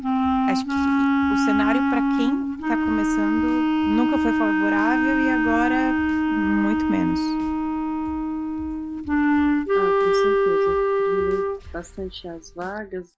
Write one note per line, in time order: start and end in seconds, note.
0.00 0.65 C4
0.65 2.58 C#4
2.59 9.04 D#4
9.04 9.66 D4
9.66 11.59 G4